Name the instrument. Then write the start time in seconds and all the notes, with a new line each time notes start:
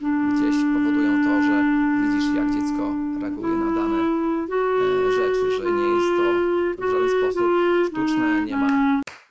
clarinet
0.00 D4
3.39 E4
4.48 F#4
5.61 F4
6.78 F#4
7.33 F4
7.90 D#4
8.46 C#4